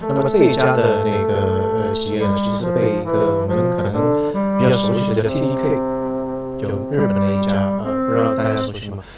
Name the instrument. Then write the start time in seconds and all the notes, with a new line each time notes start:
bassoon
0.00 A3
2.19 G3
2.61 F3
3.04 E3
3.47 F3
3.92 D3
4.32 G3
5.23 C3
6.96 G3
7.82 C4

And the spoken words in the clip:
那么这一家的那个呃企业呢，其实是被一个我们可能 比较熟悉的叫 TDK，就日本的一家呃，不知道大家熟悉吗？